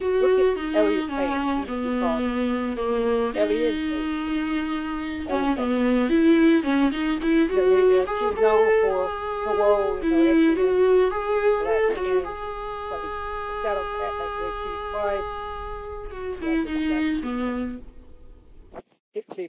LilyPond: \new Staff \with { instrumentName = "viola" } { \time 4/4 \tempo 4 = 108 fis'4 dis'4 cis'4 b4~ | b4 ais4 dis'2~ | dis'4. cis'8 b4 e'4 | cis'8 dis'8 e'8 fis'4 gis'8 a'4 |
gis'2 e'4 fis'4 | gis'4 a'8 fis'8 gis'2~ | gis'1~ | gis'4 fis'8 e'8 dis'4 b4 | }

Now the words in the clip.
look at Elliot Page. He's called Elliot Page. Ellen Page. You know, he, uh, she was known for her role, you know, X-Men, The Last Stand, but Shadow at like H.P. Five. Yeah, just like H.P.